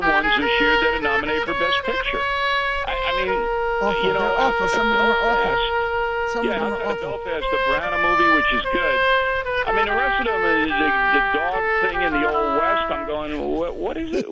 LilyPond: \new Staff \with { instrumentName = "oboe" } { \time 4/4 \tempo 4 = 146 g'8 gis'8 ais'4. a'8 ais'8 cis''8~ | cis''8 c''8 cis''2 c''4 | ais'1~ | ais'1~ |
ais'2 c''4 d''4~ | d''4 c''2 b'8 a'8 | g'4 a'4 g'2 | a'4 g'8 f'8 e'2 | }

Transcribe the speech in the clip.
ones this year that are nominated for Best Picture. I, I mean, Awful. you know, They're awful. Some of them are awful. Some yeah, of them are outside of. Belfast, the Branagh movie, which is good. I mean, the rest of them, uh, the the dog thing in the old west. I'm going, what, what is it?